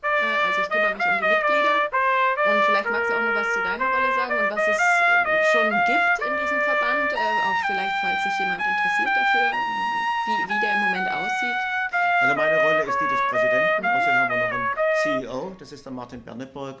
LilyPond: \new Staff \with { instrumentName = "trumpet" } { \time 4/4 \tempo 4 = 126 d''4. dis''8 f''8 dis''8 d''4 | c''4 d''4 ais'2 | c''4 d''8 dis''8 f''4 dis''4 | f''4 d''2 ais''4 |
g''2 gis''4 g''4 | ais''2 gis''4 fis''4~ | fis''4 f''4 dis''4 cis''4 | dis''4 f''4 dis''8 cis''8 dis''4 | }